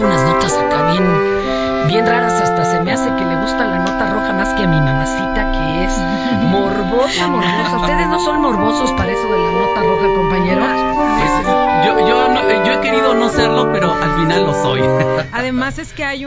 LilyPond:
<<
  \new Staff \with { instrumentName = "flute" } { \time 4/4 \tempo 4 = 126 c''4 d''2 e''4 | f''2 g''2~ | g''1~ | g''2. a''4~ |
a''2. ais''4~ | ais''2 a''2 | g''4 fis''4 e''2 | d''2 b'4 c''4 | }
  \new Staff \with { instrumentName = "trumpet" } { \time 4/4 g'4. a'8 b'4 c''4~ | c''1~ | c''1~ | c''1~ |
c''2 d''2~ | d''2 dis''4 d''8 c''8 | d''8 b'8 fis'4 b'4 a'8 g'8 | fis'4 a'4 g'2 | }
  \new Staff \with { instrumentName = "trombone" } { \time 4/4 e'4 d'4 g'2 | a'2 e'2~ | e'1~ | e'2. f'4~ |
f'2. g'4~ | g'2. fis'4 | d'2. cis'4 | a4 d'2 dis'4 | }
  \new Staff \with { instrumentName = "tuba" } { \time 4/4 c'4 b4 g4 c'4 | f2 c'2~ | c'1~ | c'2. f4~ |
f4 f'8 e'8 d'8 c'8 ais8 a8 | ais8 a8 g4 c'4 d'4 | b4 a4 g4 a4 | d4 fis4 g4 c4 | }
>>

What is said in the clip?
unas notas acá bien, bien raras, hasta se me hace que le gusta la nota roja más que a mi mamacita, que es morbosa, morbosa. ¿Ustedes no son morbosos para eso de la nota roja, compañeros? Pues yo, yo, no- yo he querido no serlo, pero al final lo soy. Además es que hay